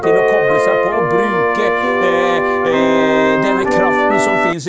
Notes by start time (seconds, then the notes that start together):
0.00 A3 F#4 C5 D#5
0.47 F4
0.91 A#3 A#4 D5
1.81 B3 G4
2.70 C4 D#4 C5
3.63 B3 D4 D5
4.10 E5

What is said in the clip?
til å koble seg på, og bruke eh, eh, denne kraften som fins